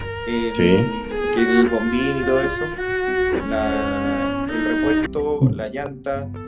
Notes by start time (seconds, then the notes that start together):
0.00 A#4
1.11 G#4
1.37 F#4
1.67 F4
2.77 F#4
3.39 C#4
4.48 D#4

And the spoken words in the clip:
sí. Que el bombín y todo eso. La, el repuesto, la llanta,